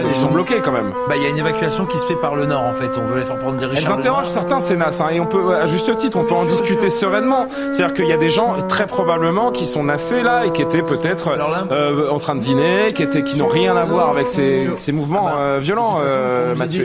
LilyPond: \new Staff \with { instrumentName = "bassoon" } { \time 4/4 \tempo 4 = 130 c4 c'4 b4 a4 | b4 c'2.~ | c'16 c8. f2~ f16 a8.~ | a4~ a16 ais2 c'8.~ |
c'16 cis'4 ais4 fis4 b8.~ | b16 b,4 e2~ e8.~ | e2. b4 | cis'4 ais4 b4 fis4 | }